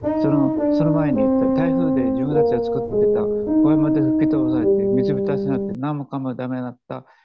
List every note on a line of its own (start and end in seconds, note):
0.03 0.58 D#4
0.58 1.14 D4
1.14 2.30 C4
2.32 2.90 A#3
2.91 3.46 G#3
3.46 4.62 D#4
4.62 5.75 G3